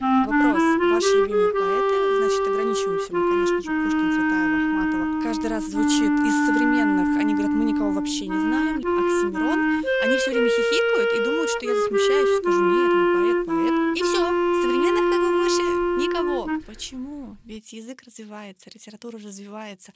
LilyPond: \new Staff \with { instrumentName = "clarinet" } { \time 4/4 \tempo 4 = 116 c'8 d'8 e'8 f'8 g'8 gis'8 g'4~ | g'2 f'4 dis'4~ | dis'2. d'4~ | d'1 |
dis'4 f'4 dis'4 c''4 | ais'2~ ais'8 gis'8 g'4 | f'2 e'4 f'4~ | f'2.~ f'8. dis'16 | }